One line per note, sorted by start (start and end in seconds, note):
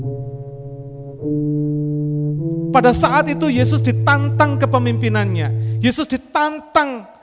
0.00 1.18 C#3
1.21 2.37 D3
2.37 3.55 E3
3.55 5.90 A2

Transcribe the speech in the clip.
Pada saat itu Yesus ditantang kepemimpinannya. Yesus ditantang